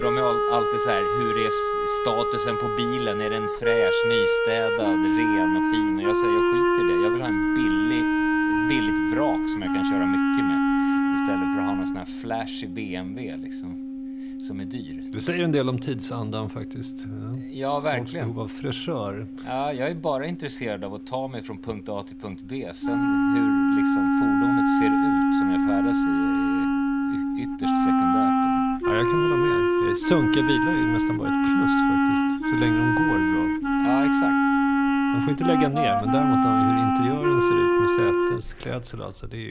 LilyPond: \new Staff \with { instrumentName = "clarinet" } { \time 4/4 \tempo 4 = 50 gis'2. ais'4 | dis'4 f'4 dis'2 | cis'2 c'2~ | c'1~ |
c'2. cis'4~ | cis'2. c'4 | f'4 dis'4 cis'4 dis'4 | cis'4. c'16 ais16 c'4 f'4 | }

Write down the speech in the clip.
de är alltid så här, hur är statusen på bilen? Är den fräsch, nystädad, ren och fin? Och jag säger, jag skiter i det. Jag vill ha en billig, ett billigt vrak som jag kan köra mycket med. Istället för att ha någon sån här flashig BMW liksom som är dyr. Det säger en del om tidsandan faktiskt. Ja, ja verkligen. Folks behov av fräschör. Ja, jag är bara intresserad av att ta mig från punkt A till punkt B. Sen hur liksom fordonet ser ut som jag färdas i är ytterst sekundärt. Ja, jag kan hålla med. Sunkiga bilar är nästan bara ett plus faktiskt. Så länge de går bra. Ja, exakt. De får inte lägga ner, men däremot hur interiören ser ut med sätets klädsel alltså, det